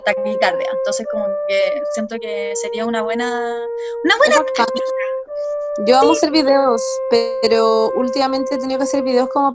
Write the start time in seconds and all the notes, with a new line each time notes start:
0.00 C5
1.04 D5
2.11 A#4
4.20 C5
5.27 D5
6.30 C5